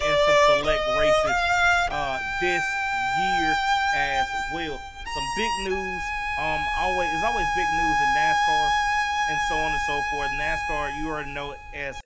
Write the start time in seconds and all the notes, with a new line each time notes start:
0.00 D5
0.64 D#5
1.26 F5
1.90 G5
5.05 A#5
5.70 G#5